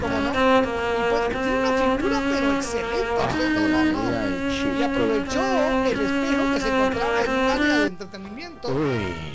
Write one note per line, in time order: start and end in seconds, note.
0.02 0.34 C#4
0.34 0.64 C4
0.64 1.29 A#3
1.33 1.99 C4
2.00 2.63 C#4
2.63 3.29 A#3
3.31 3.94 D#4
3.94 5.25 C#4
5.25 5.91 C4
5.94 6.60 C#4
6.60 6.92 C4
6.92 7.25 A#3
7.25 7.57 C4
7.57 7.88 D4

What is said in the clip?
¿Cómo no? Y pues tiene una figura pero excelente. Usted no, no, no. ay, ay, chiquito. Y aprovechó el espejo que se encontraba en un área de entretenimiento Uy.